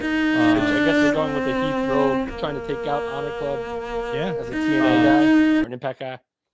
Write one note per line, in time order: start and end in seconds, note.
0.00 0.57 D#4
0.58 1.14 D4
1.14 2.27 C4
2.28 4.52 A#3
4.52 5.64 D#4